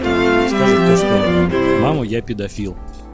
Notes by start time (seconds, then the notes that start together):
0.00 A3 C4 F4 F5
0.49 G3 G4 E5
0.76 F3
0.97 G3 B3 D5
1.25 F2 F4
1.49 C3 G3 E4 C5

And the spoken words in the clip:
там и скажет то, что «мама, я педофил»,